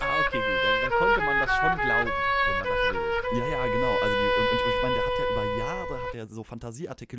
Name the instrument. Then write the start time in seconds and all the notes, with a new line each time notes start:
oboe
0.00 C#5
0.32 C5
0.90 A#4
1.18 G#4
1.46 F#4
1.76 G#4
2.05 C#5
2.63 B4
2.93 A#4
3.23 B4